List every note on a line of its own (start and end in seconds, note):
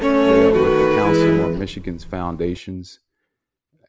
0.00 1.03 A3
0.00 0.53 A3
0.00 0.52 C#4
0.00 0.52 C#5
0.52 1.03 D#3
0.52 1.02 F#4
0.52 1.57 B4
1.02 1.55 E3
1.02 1.56 G#3
1.02 1.53 E4